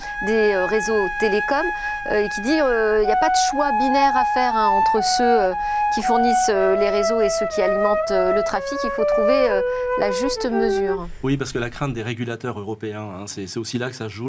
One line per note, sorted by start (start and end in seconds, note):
0.00 3.00 G#5
3.00 3.49 F#5
3.49 4.49 G#5
4.49 4.96 A5
4.96 5.46 F#5
5.50 6.00 G#5
6.00 6.50 F#5
6.51 7.51 E5
7.51 8.01 D#5
8.01 8.51 E5
8.53 8.97 C#5
8.97 9.47 D5
9.47 10.35 B4
10.35 10.47 A4
10.51 11.01 G4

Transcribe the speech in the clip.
des réseaux télécoms et qui dit il n'y a pas de choix binaire à faire hein, entre ceux qui fournissent les réseaux et ceux qui alimentent le trafic. Il faut trouver la juste mesure. Oui, parce que la crainte des régulateurs européens, hein, c'est aussi là que ça joue.